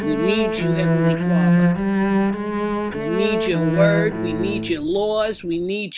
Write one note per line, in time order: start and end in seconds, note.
0.00 0.59 A3
0.60 1.18 E3
1.18 1.75 F3
1.75 2.33 G3
2.33 2.91 G#3
2.93 3.51 A3
3.51 4.10 E3
4.11 4.70 A2